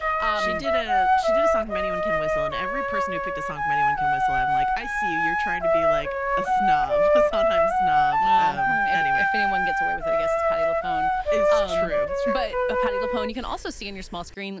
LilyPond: \new Staff \with { instrumentName = "flute" } { \time 4/4 \tempo 4 = 144 dis''4. e''8 fis''4 e''4 | dis''2 cis''2~ | cis''8 gis''4 fis''2 gis''8~ | gis''4. e''4 cis''4 fis''8~ |
fis''8 d''4 e''4 fis''4 a''8~ | a''8 g''2.~ g''8 | e''2 fis''4 d''4 | e''8 d''8 cis''4 b'2 | }